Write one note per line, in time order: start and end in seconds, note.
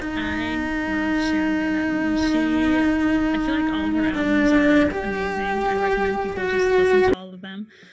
0.00 4.12 D#4
4.14 4.89 D4
4.91 6.36 G4
6.36 7.11 F#4